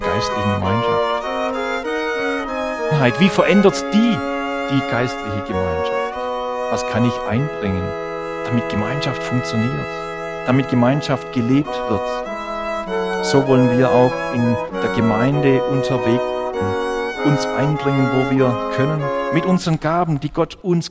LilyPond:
<<
  \new Staff \with { instrumentName = "violin" } { \time 4/4 \tempo 4 = 98 dis''4 d''4 dis''8 f''8 fis''4 | gis''4. fis''8 f''2~ | f''4 cis''4 dis''2 | e''1~ |
e''2. dis''4 | e''4 fis''4 gis''2 | fis''8 e''8 dis''2 fis''4~ | fis''4 f''4 dis''4 cis''4 | }
  \new Staff \with { instrumentName = "saxophone" } { \time 4/4 b'4 ais'2 dis''4~ | dis''4 cis''8 c''8 cis''2~ | cis''2 b'2~ | b'1~ |
b'1~ | b'4 a'4 b'4 cis''8 b'8 | ais'4 fis'2. | gis'1 | }
  \new Staff \with { instrumentName = "trombone" } { \time 4/4 gis'8 fis'8 f'4 fis'8 gis'8 ais'4 | dis'4 gis'2.~ | gis'4 fis'2. | gis'1~ |
gis'2. fis'4 | e'4. dis'4 b8 e'8 dis'8 | cis'4 b4 dis'4 cis'4 | dis'4 cis'4 c'4 f'4 | }
  \new Staff \with { instrumentName = "bassoon" } { \time 4/4 gis4 ais4 c'4 dis'8 cis'8 | c'8 ais8 gis4 cis'2~ | cis'4 ais4 b2 | e1~ |
e2. b4 | gis4 fis4 e2 | fis4 b,4 b4 ais4 | c'4 cis'4 gis4 cis4 | }
>>